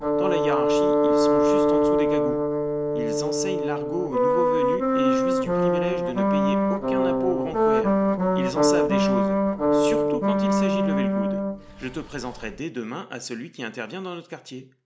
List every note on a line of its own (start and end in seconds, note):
0.00 4.09 D3
4.11 4.78 B3
4.78 5.45 C4
5.45 6.13 F3
6.14 6.79 G3
6.79 7.48 C3
7.52 7.83 A3
7.83 8.17 G3
8.17 8.51 F#3
8.54 8.88 D3
8.88 9.56 G3
9.57 10.20 D3
10.20 11.56 G3